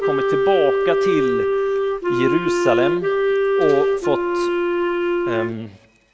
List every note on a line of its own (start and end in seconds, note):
0.00 2.00 G4
2.01 3.00 F4
3.00 4.00 G4
4.01 5.51 F4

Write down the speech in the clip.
kommit tillbaka till Jerusalem och fått, ehm,